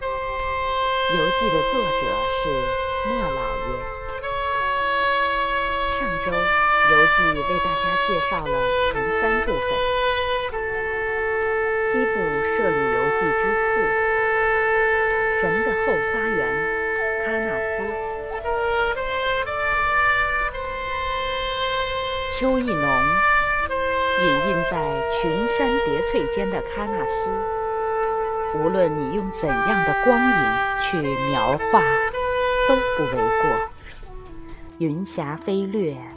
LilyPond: \new Staff \with { instrumentName = "oboe" } { \time 4/4 \tempo 4 = 57 c''1 | cis''2 d''4 cis''4 | b'8 a'8 b'4 a'2~ | a'1~ |
a'4. ais'8 c''8 d''4 c''8~ | c''4. d''4 c''4 ais'8~ | ais'4. a'2~ a'8 | g'4. c''8 a'8 b'4 a'8 | }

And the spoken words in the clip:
游记的作者是莫老爷。上周游记为大家介绍了前三部分：西部摄旅游记之四，神的后花园，喀纳斯。秋意浓，隐印在群山叠翠间的喀纳斯，无论你用怎样的光影去描画，都不为过。云霞飞掠，